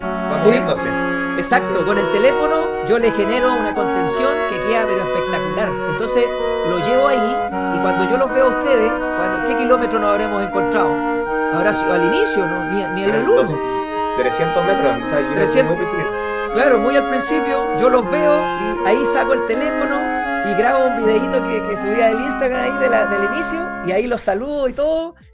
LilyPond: <<
  \new Staff \with { instrumentName = "flute" } { \time 4/4 \tempo 4 = 80 fis'4 cis''2 fis''4 | gis''16 e''16 gis''8 fis''8 e''8 dis''4 cis''4 | dis''4 f''4 fis''4 dis''8 d''8 | dis''8 f''2~ f''8 g''4~ |
g''2 ais''4 g''4 | gis''2 f''4 fis''4 | gis''4 cis''4 dis''8 fis''8 f''4 | dis''2 cis''2 | }
  \new Staff \with { instrumentName = "oboe" } { \time 4/4 cis'4 gis'4 ais'2 | b'4 cis''4. b'4 ais'8 | b'2 ais'4 fis'8 f'8 | fis'4 b'4 ais'2~ |
ais'2 dis''2~ | dis''4 cis''8 c''8 cis''2 | c''4 ais'4 gis'2 | ais'4 gis'8 fis'8 f'2 | }
  \new Staff \with { instrumentName = "clarinet" } { \time 4/4 a4 cis'4 fis'2 | e'8 dis'8 cis'8 fis'2~ fis'8~ | fis'4 gis'4 cis'4 dis'4~ | dis'2 d'4 dis'4~ |
dis'4. f'8 g'8 gis'8 ais'4 | dis'4 gis'2 cis'8 dis'8 | f'2 dis'4 cis'4~ | cis'4 c'4 gis2 | }
  \new Staff \with { instrumentName = "bassoon" } { \time 4/4 fis4 f4 fis8 e8 dis4 | gis4 ais4 b4 fis4 | b8 ais8 gis4 fis4 b4~ | b8 ais8 gis4 ais4 dis4~ |
dis2 dis'4. cis'8 | c'8 ais8 gis4 cis'4 ais4 | f4 ais4 c'4 cis'4 | fis4 gis4 cis2 | }
>>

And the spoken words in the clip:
va moviéndose. Exacto, con el teléfono yo le genero una contención que queda pero espectacular. Entonces lo llevo ahí y cuando yo los veo a ustedes, cuando, ¿qué kilómetro nos habremos encontrado? Habrá sido al inicio, ¿no? Ni, ni el 1. 300 metros, o sea, yo 300, muy al principio. Claro, muy al principio, yo los veo y ahí saco el teléfono y grabo un videito que, que subía del Instagram ahí de la, del inicio y ahí los saludo y todo